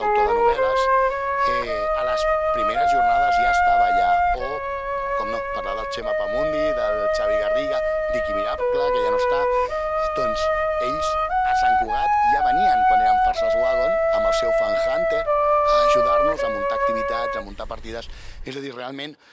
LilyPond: \new Staff \with { instrumentName = "flute" } { \time 4/4 \tempo 4 = 110 gis'8 ais'8 c''4 cis''4 dis''4~ | dis''4 f''2. | cis''2. dis''4~ | dis''2.~ dis''8. b'16~ |
b'4.~ b'16 dis''2~ dis''16~ | dis''8. fis''4 gis''4 fis''4~ fis''16~ | fis''8 e''2.~ e''8 | d''2 cis''2 | }